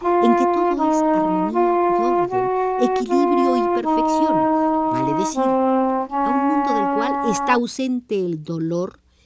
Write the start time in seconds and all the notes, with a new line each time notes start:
0.01 F4
0.75 D#4
1.51 F4
2.27 F#4
3.05 F4
3.81 D#4
5.32 C4
6.07 C#4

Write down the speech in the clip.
en que todo es armonía y orden, equilibrio y perfección, vale decir, a un mundo del cual está ausente el dolor